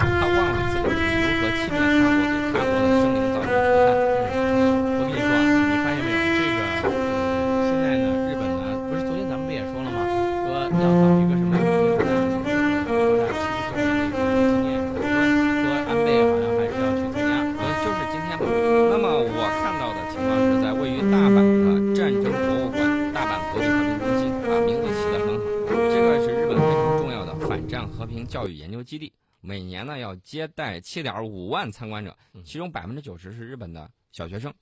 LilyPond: \new Staff \with { instrumentName = "double bass" } { \time 4/4 \tempo 4 = 70 f'4 e'4 d'4 c'4 | b4 c'4 d'4 e'4 | c'2.~ c'8 f'8~ | f'8 f4 ais8 c'8 d'8 ais8 dis'8 |
d'8 c'4 d'4 ais4 c'8 | d'8 dis'4 ais4 dis'4 c'8~ | c'8 g4. c'8 d'8 dis'8 d'8 | c'8 ais8 gis4 ais4 dis4 | }